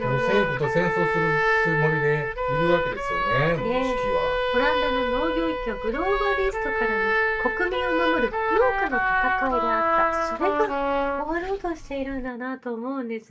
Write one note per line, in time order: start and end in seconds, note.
0.00 0.59 B4
0.61 2.36 A4
2.36 2.95 B4
2.95 3.55 C#5
3.56 5.92 B4
5.92 6.52 C#5
6.52 7.71 A4
7.71 8.31 B4
8.31 8.60 A4
8.60 8.89 G4
8.90 9.49 F#4
9.50 10.39 E4
10.39 10.67 D4
10.67 11.26 C#4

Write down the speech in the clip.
ども政府と戦争するつもりでいるわけですよね、もう意識は。オランダの農業域はグローバリストからの国民を守る農家の戦いであった。それが終わろうとしているんだなと思うんです。